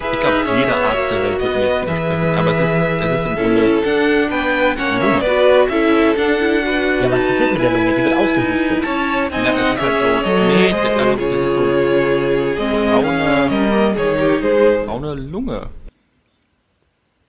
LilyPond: <<
  \new Staff \with { instrumentName = "violin" } { \time 4/4 \tempo 4 = 129 e''2. dis''4 | e''1~ | e''16 fis''4 g''4 fis''8 e''8 d''8.~ | d''16 e''4 fis''2 a''8.~ |
a''16 gis''2~ gis''8. a''4 | gis''8 fis''8 e''4 dis''2 | cis''2. dis''4 | f''4 dis''4 cis''4 c''4 | }
  \new Staff \with { instrumentName = "violin" } { \time 4/4 b'4 cis''2 b'4~ | b'2.~ b'16 a'8.~ | a'4~ a'16 b'4 cis''4 b'8.~ | b'16 a'2 b'4.~ b'16~ |
b'2. cis''4 | dis''4 cis''2 c''4 | gis'1~ | gis'4 ais'4 gis'8 g'8 gis'4 | }
  \new Staff \with { instrumentName = "viola" } { \time 4/4 gis'2 fis'2 | gis'2.~ gis'16 e'8.~ | e'16 d'2 cis'4 fis'8.~ | fis'16 e'4 d'8 e'8 fis'4.~ fis'16~ |
fis'16 e'2.~ e'8. | dis'4 gis'4 a'4 gis'8 fis'8 | f'2. c'4 | cis'4. ais8 dis'2 | }
  \new Staff \with { instrumentName = "cello" } { \time 4/4 e'8 dis'8 cis'8 b8 ais4 b4 | e2.~ e16 cis'8.~ | cis'16 d'4 b4 ais4 b8.~ | b16 cis'4 d'2 dis'8.~ |
dis'16 e'4.~ e'16 dis'4 cis'4 | c'4 cis'4 fis4 gis4 | cis2. gis4 | cis'4 g4 dis4 gis4 | }
>>